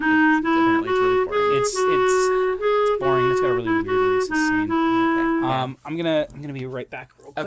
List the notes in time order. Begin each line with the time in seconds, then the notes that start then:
0.00 D#4
0.41 E4
0.84 F#4
1.28 G#4
1.72 F#4
2.57 G#4
2.98 F#4
3.62 E4
3.85 F#4
4.27 D#4
4.66 E4